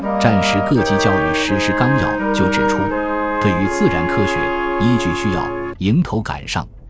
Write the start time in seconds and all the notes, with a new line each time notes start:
0.00 G3 A#3 A#4 D#5
0.73 D#3 D#4 G4 C#5
1.46 G#3 G#4 C5
2.18 G3 A#4
2.89 G#3 G#4 C5
3.60 C#3 F4 C#5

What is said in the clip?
战时各级教育实施纲要就指出，对于自然科学，依据需要迎头赶上，